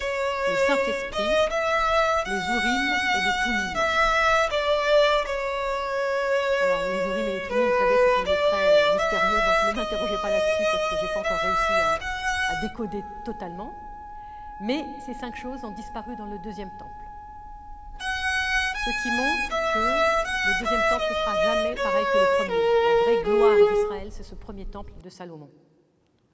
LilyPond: \new Staff \with { instrumentName = "violin" } { \time 4/4 \tempo 4 = 80 cis''4. dis''8 e''4 fis''4~ | fis''4 e''4 d''4 cis''4~ | cis''2 b'4 d''4 | e''4 dis''2 e''4 |
fis''4 gis''2.~ | gis''1 | fis''4 gis''4 e''4 fis''8 e''8 | dis''4 cis''4 ais'4 gis'4 | }